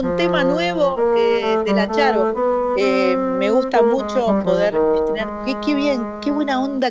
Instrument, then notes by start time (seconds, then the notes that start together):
bassoon
0.02 F3
0.95 A#3
1.40 A3
1.66 G3
1.87 A3
2.34 B3
2.79 C4
3.72 A#3
3.97 G#3
4.26 G3
4.43 F3
4.71 D#3
5.18 G#3